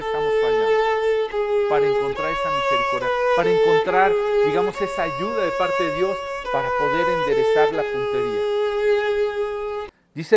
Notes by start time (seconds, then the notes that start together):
0.00 A4
1.31 G#4
2.15 C#5
3.00 B4
3.42 A4
3.87 G#4
4.73 C#5
6.44 B4
7.30 A4
7.72 G#4